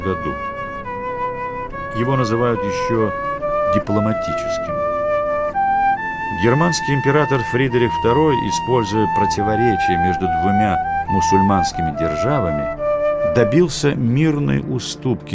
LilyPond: \new Staff \with { instrumentName = "flute" } { \time 4/4 \tempo 4 = 141 cis''2 b'2 | cis''2 b'4 cis''4 | d''4 e''2 d''4~ | d''4 g''4 a''2~ |
a''2 ais''2~ | ais''4 a''4 g''2 | fis''4. g''8 a''4 g''8 fis''8 | e''2 d''2 | }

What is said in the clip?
году. Его называют еще дипломатическим. Германский император Фридрих II, используя противоречия между двумя мусульманскими державами, добился мирной уступки